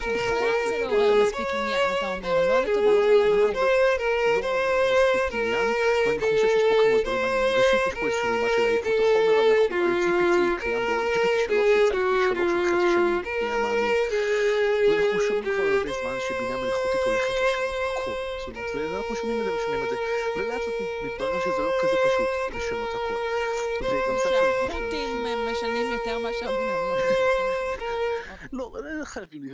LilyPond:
\new Staff \with { instrumentName = "violin" } { \time 4/4 \tempo 4 = 68 ais'4 gis'8 cis''4 c''8 gis'4 | c''8 ais'8 c''4 ais'4 a'4 | c''4 ais'4 a'4 f'4 | ais'4 gis'8 fis'8 f'4 ais'4 |
gis'4. g'8 c''2~ | c''4 ais'2. | c''4. ais'4. c''4 | ais'2 c''4. ais'8 | }